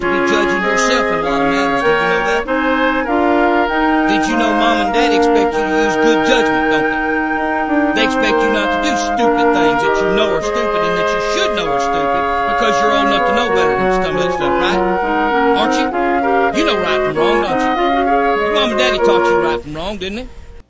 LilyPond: <<
  \new Staff \with { instrumentName = "flute" } { \time 4/4 \tempo 4 = 98 cis''4 dis''4 f''4 g''4 | gis''4 f''4 g''4 f''4~ | f''4 g''2.~ | g''2 f''2 |
dis''2. f''4~ | f''2 fis''4 gis''4 | fis''2 f''4 dis''4 | gis''8 fis''8 f''4 dis''4 cis''4 | }
  \new Staff \with { instrumentName = "oboe" } { \time 4/4 gis'2 cis''2 | c''4 ais'2 c''4 | ais'1~ | ais'4 c''2 ais'4~ |
ais'4 c''2 cis''4~ | cis''2.~ cis''8 b'8 | ais'2 gis'8 ais'8 c''4 | cis''8 dis''4 cis''4 c''8 ais'4 | }
  \new Staff \with { instrumentName = "clarinet" } { \time 4/4 f'4 gis'2 ais'4 | dis'4 f'4 dis'2 | d'4 dis'2.~ | dis'2. d'4 |
g'4 gis'2.~ | gis'2 fis'4. f'8~ | f'8 dis'8 cis'8 dis'8 f'8 g'8 gis'8 fis'8 | f'8 dis'8 f'16 fis'16 gis'4 fis'8 f'4 | }
  \new Staff \with { instrumentName = "bassoon" } { \time 4/4 cis'4 c'4 cis'4 ais4 | c'4 d'4 dis'4 gis4 | ais4 dis2. | dis'8 d'8 c'8 ais8 gis4 ais4 |
dis4 gis2 cis4~ | cis4 cis'8 b8 ais8 fis8 f8 cis8 | fis8 gis8 ais8 c'8 cis'4 gis4 | ais8 c'8 cis'4 gis4 ais4 | }
>>